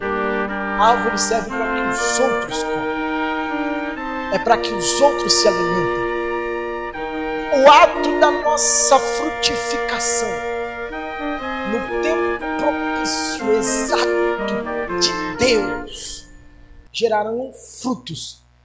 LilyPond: <<
  \new Staff \with { instrumentName = "trumpet" } { \time 4/4 \tempo 4 = 121 g'4 ais'2 c''4 | d''4 g''2. | a''4 ais''2.~ | ais''2 g''4. gis''8 |
ais''4 d''4 f''2~ | f''2 g''4 gis''4~ | gis''4 g''2 f''8 dis''8 | d''4 dis''8 d''8 c''4 ais'4 | }
  \new Staff \with { instrumentName = "oboe" } { \time 4/4 d'4 g'2 f'4~ | f'4 ais'2. | c''4 d''2.~ | d''2 ais'2~ |
ais'4 d''2.~ | d''2 dis''2 | d''4 ais'2 c''4 | ais'4. g'8 a'4 f'4 | }
  \new Staff \with { instrumentName = "viola" } { \time 4/4 ais4 d'2 c'4 | ais4 dis'2.~ | dis'4 f'2.~ | f'2 dis'2 |
f'4 ais'2.~ | ais'2. c''4 | f'4 dis'2 c'4 | f'4 ais4 f'8 dis'8 d'4 | }
  \new Staff \with { instrumentName = "bassoon" } { \time 4/4 g2. a4 | ais4 dis4 dis'4 d'4 | c'4 ais2.~ | ais2 dis4 dis'4 |
d'4 ais2.~ | ais2 dis'8 d'8 c'4 | ais4 dis'2 a4 | ais4 g8 dis8 f4 ais,4 | }
>>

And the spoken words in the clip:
A árvore serve para que os outros comam. É para que os outros se alimentem. O ato da nossa frutificação, no tempo propício, exato de Deus, gerarão frutos